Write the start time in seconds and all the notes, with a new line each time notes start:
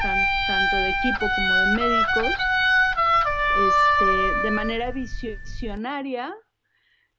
0.00 G5
1.19 F#5
1.79 E5
2.07 F#5
2.22 G5
2.38 F#5
2.96 E5
3.24 D5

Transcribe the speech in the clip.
tanto de equipo como de médicos, este, de manera visionaria,